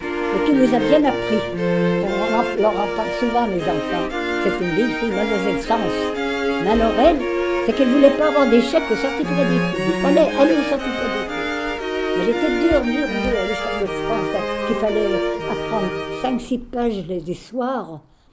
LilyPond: <<
  \new Staff \with { instrumentName = "violin" } { \time 4/4 \tempo 4 = 117 ais'4. c''8 d''4 c''4 | f''4 d''2 dis''4 | f''4 g''4 f''4 dis''4 | f''4 dis''4 cis''4 dis''4 |
f''4 fis''4 gis''4 ais''4 | gis''4 fis''4 f''4 dis''4 | f''4 g''4 f''4 dis''4~ | dis''4 d''4 dis''2 | }
  \new Staff \with { instrumentName = "violin" } { \time 4/4 f'4 g'8 a'8 ais'4 a'4 | c''4 ais'2 gis'8 g'8 | f'4 ais'2 gis'4~ | gis'2 ais'4 gis'4~ |
gis'4 ais'4 cis''2 | c''8 d''8 dis''4 ais'2~ | ais'4. dis''8 d''4 ais'4 | c''4 ais'2. | }
  \new Staff \with { instrumentName = "viola" } { \time 4/4 d'4 dis'4 f'2~ | f'2. dis'4 | ais4 dis'4 cis'4 dis'4 | cis'4 dis'4 f'4 dis'4 |
cis'2 gis'4 fis'8 f'8 | dis'4 gis'2 fis'4 | f'4 dis'8 ais'4 gis'8 g'4 | gis'8 g'8 f'4 g'2 | }
  \new Staff \with { instrumentName = "cello" } { \time 4/4 ais4 dis4 ais,4 f4 | a4 ais2 c'4 | d'4 dis'4 ais4 c'4 | cis'4 c'4 ais4 c'4 |
cis'4 ais4 f4 fis4 | gis8 ais8 c'4 d'4 dis'4 | d'4 dis'8 g8 ais4 dis4 | gis4 ais4 dis2 | }
>>